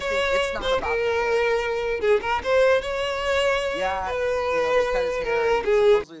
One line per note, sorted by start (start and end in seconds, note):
0.00 0.59 C#5
0.61 0.81 C5
0.83 2.00 A#4
2.00 2.20 G#4
2.21 2.41 A#4
2.43 2.81 C5
2.81 4.02 C#5
4.05 5.23 B4
5.23 5.63 A#4
5.64 6.04 G#4